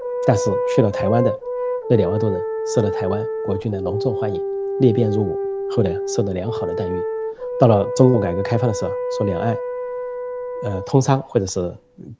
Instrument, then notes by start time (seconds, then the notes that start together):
horn
0.00 B4
0.91 C5
1.41 B4
1.81 A4
3.69 G4
6.44 A4
7.38 B4